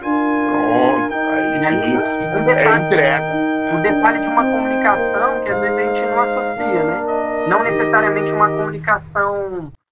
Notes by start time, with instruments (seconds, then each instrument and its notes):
0.00 tuba D4, trombone F4, horn A#4, trumpet G#5
1.09 tuba D#4, trombone D#4, trumpet G5
2.20 tuba D#3
3.30 tuba D#4
3.86 tuba D4
4.37 tuba C4, horn C5
4.95 tuba A#3
5.50 tuba G#3, trumpet F5
6.56 tuba A#3, trombone D4, horn A#4
7.07 trumpet D#5
7.65 tuba D#3, trombone G4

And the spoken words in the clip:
Pronto. Aí, aí. Um detalhe, é entrega. O detalhe de uma comunicação que às vezes a gente não associa, né? Não necessariamente uma comunicação,